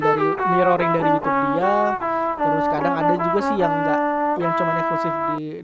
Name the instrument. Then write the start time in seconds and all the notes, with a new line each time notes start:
trombone
0.01 A4
0.17 G4
0.38 F#4
0.79 E4
1.01 D4
1.23 C#4
1.62 F#4
2.00 E4
2.38 D4
2.80 C#4
2.99 D4
3.19 E4
3.38 C#4
3.60 D4
4.40 E4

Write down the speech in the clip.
dari mirroring dari YouTube dia terus kadang ada juga sih yang enggak yang cuma eksklusif di